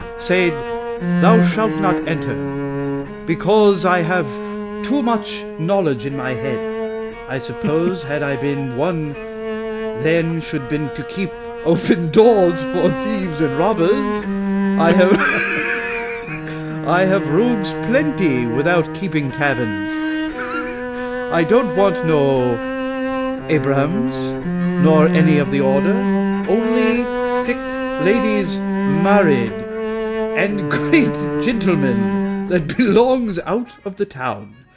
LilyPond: \new Staff \with { instrumentName = "cello" } { \time 4/4 \tempo 4 = 59 ais4 f8 dis8 cis4 gis4~ | gis2 a4 ais4~ | ais4 a4 ais2 | c'4 ais8 gis8 g4 ais4 |
dis2. dis'4 | b2 c'4 c4 | f4 g4 a8 b8 c'4 | g4 a4 d4 g4 | }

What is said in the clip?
said, Thou shalt not enter, because I have too much knowledge in my head. I suppose had I been one, then should been to keep open doors for thieves and robbers. I have I have rogues plenty without keeping tavern. I don't want no Abrahams, nor any of the order, only fict ladies married, and great gentlemen that belongs out of the town.